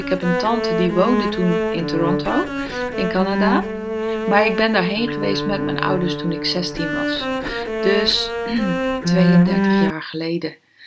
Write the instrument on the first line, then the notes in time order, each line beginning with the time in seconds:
cello
0.00 C#4
0.22 B3
0.47 A3
0.89 G#3
1.33 A3
1.80 D3
2.28 D4
2.47 C#4
2.70 B3
2.92 A3
3.17 G3
3.62 A3
4.95 D3
6.77 D4
7.19 C4
7.47 A#3
7.66 A3
8.11 A#3
8.57 C4
9.03 F3
9.46 G3